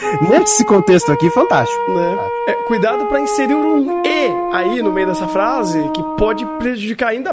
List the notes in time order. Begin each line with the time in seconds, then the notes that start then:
0.01 G#4
0.99 A#4
2.86 G#4
3.82 F4
4.76 D#4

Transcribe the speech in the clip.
Nesse contexto aqui, fantástico. Né? fantástico. É, cuidado para inserir um e aí no meio dessa frase, que pode prejudicar ainda